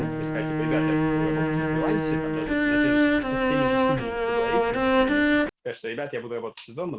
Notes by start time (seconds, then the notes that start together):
0.00 D#3
2.47 D4
3.21 C4
3.98 A#3
4.74 C4
5.07 D4